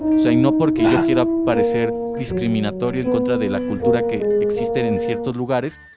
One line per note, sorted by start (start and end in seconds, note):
0.00 0.76 D#4
0.77 1.52 E4
1.52 2.28 A#3
2.29 3.03 F#3
3.03 3.79 B3
3.81 4.19 A#3
4.19 4.56 G#3
4.56 5.32 A#3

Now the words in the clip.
O sea, y no porque yo quiera parecer discriminatorio en contra de la cultura que existe en ciertos lugares,